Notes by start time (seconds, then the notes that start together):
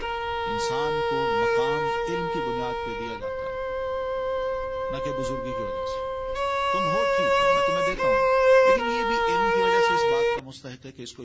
0.00 A#4
3.20 C5
6.35 C#5
7.98 C5
8.77 A#4